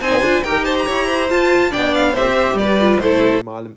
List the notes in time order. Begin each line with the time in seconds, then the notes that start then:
0.00 C4 D#4 C5 G#5
0.20 D4 F4
0.43 D#4 G4 A#4 G5
0.64 C5 A5
0.78 A#5
0.86 E4 C#5
1.06 C5
1.29 F4 A5
1.70 B3 D4 D5 G5
1.94 F5
2.11 C4 G4 C5 E5
2.54 G3 B4 D5
2.80 F4
2.99 A3 E4 A4 C5